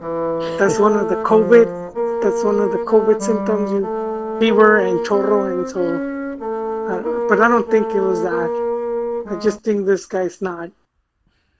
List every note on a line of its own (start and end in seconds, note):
0.00 0.62 E3
0.62 1.26 A3
1.27 1.91 F3
1.94 2.86 A#3
2.86 3.18 A3
3.18 3.81 G3
3.81 4.45 A3
4.45 5.09 A#3
5.10 5.73 C4
5.73 6.37 C#4
6.39 7.02 A3
7.02 7.66 A#3
7.66 8.29 A3
8.29 9.24 A#3
9.24 9.56 G#3